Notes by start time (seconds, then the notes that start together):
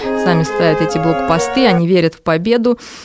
0.00 C4 D#4 G#4 G#5
0.44 G#3 G#4 C5
0.87 C#4 C#5 F5
1.13 C4
1.33 A#3 A#4 F#5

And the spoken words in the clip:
сами ставят эти блокпосты, они верят в победу